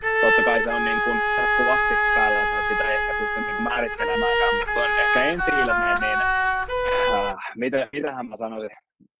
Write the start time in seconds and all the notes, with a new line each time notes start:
0.02 A4
0.68 G#4
3.98 A#4
4.66 G#4
5.38 F#4
5.67 F4
5.99 F#4
6.68 B4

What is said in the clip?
totta kai se on niin kuin jatkuvasti päällä, että sitä ei ehkä pysty niin kuin määrittelemäänkään, mutta ehkä ensi ilmeen, niin äh, mitä, mitähän mä sanoisin,